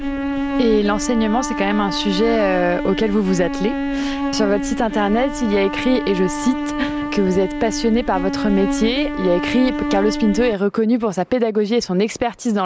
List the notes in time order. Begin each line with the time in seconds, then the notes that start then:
0.00 C#4
0.82 D4
3.24 C#4
4.90 D4
8.12 C#4
8.94 D4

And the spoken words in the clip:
Et l'enseignement, c'est quand même un sujet euh, auquel vous vous attelez. Sur votre site internet, il y a écrit, et je cite, que vous êtes passionné par votre métier. Il y a écrit Carlos Pinto est reconnu pour sa pédagogie et son expertise dans